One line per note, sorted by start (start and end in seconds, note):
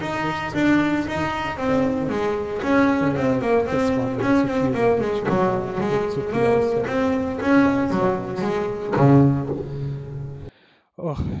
0.00 0.53 D#4
0.53 1.06 D4
1.07 1.56 D#4
1.56 2.09 C4
2.09 2.61 G#3
2.62 3.15 C#4
3.16 3.41 C4
3.41 3.66 A#3
3.66 4.19 C4
4.21 4.47 C#4
4.47 4.73 C4
4.74 5.00 A#3
5.00 5.26 G#3
5.29 5.80 F#3
5.80 6.32 G#3
6.32 6.85 A#3
6.87 7.39 C4
7.40 7.90 C#4
7.90 8.41 F#3
8.41 8.94 G#3
8.96 9.49 C#3